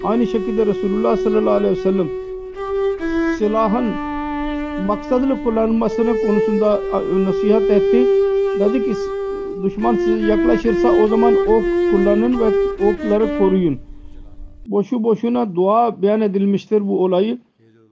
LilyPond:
\new Staff \with { instrumentName = "viola" } { \time 4/4 \tempo 4 = 141 fis'1~ | fis'2 g'4 e'4 | d'1~ | d'4.~ d'16 a'2 g'16~ |
g'1~ | g'2. f'4 | e'4 f'4 g'4 f'4~ | f'4 g'4 f'8 dis'8 d'4 | }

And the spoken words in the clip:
Aynı şekilde Resulullah sallallahu aleyhi ve sellem silahın maksadlı kullanılmasını konusunda nasihat etti. Dedi ki düşman size yaklaşırsa o zaman ok kullanın ve okları koruyun. Boşu boşuna dua beyan edilmiştir bu olayı.